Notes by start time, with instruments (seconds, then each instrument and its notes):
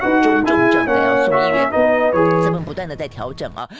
0.00 tuba D#4, trombone F#4, horn B4, trumpet F#5
0.21 horn A4
0.44 trombone E4, tuba E4, horn G#4, trumpet G#5
0.83 tuba A#3, trombone C#4, horn C#5, trumpet F#5
1.30 trombone F#4, trumpet E5
1.51 trombone C#4
1.71 tuba B3, trombone D#4, horn B4, trumpet D#5
2.12 tuba E3, trombone G#4, trumpet C#5